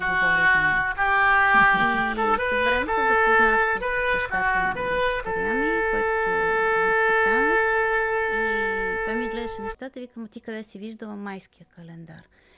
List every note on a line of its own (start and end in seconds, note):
0.00 0.95 F#4
0.96 2.15 G4
2.16 2.38 A4
2.38 2.85 B4
2.86 3.81 A4
3.81 4.28 B4
4.29 4.75 F#4
4.75 5.23 B4
5.24 9.75 A4